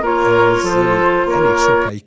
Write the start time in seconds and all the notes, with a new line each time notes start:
0.00 A#3 F4 A#4 C#5
0.62 F3 A4 C5
1.25 A#3 A#4 C#5